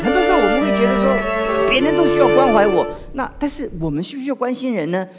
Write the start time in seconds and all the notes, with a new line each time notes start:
0.00 D4 A4 D5 F5
0.59 G3 A#4 E5
1.19 A3 A4 C#5
1.47 G4
1.75 D3 F4 A4 D5